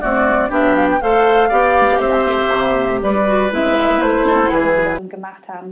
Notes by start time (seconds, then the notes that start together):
0.00 A3 C4 F#4 D5
0.49 B3 D4 G4 E5
0.75 F5
0.90 G5
1.01 A3 A4 C5 F5
1.49 B3 G4 D5
1.99 C4 C5 E5
2.51 C3
3.02 G3 B4 D5
3.25 F#4
3.51 G#3 E4 E5
4.00 A3 C5
4.26 A4
4.49 E3 G#4 B4